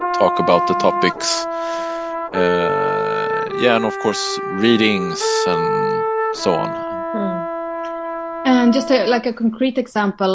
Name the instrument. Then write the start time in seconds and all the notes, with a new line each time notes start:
trombone
0.00 F4
1.16 E4
2.32 A4
3.48 G4
5.20 A4
6.36 E4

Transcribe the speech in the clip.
talk about the topics. Uh, yeah, and of course, readings and so on. Mm. And just a, like a concrete example,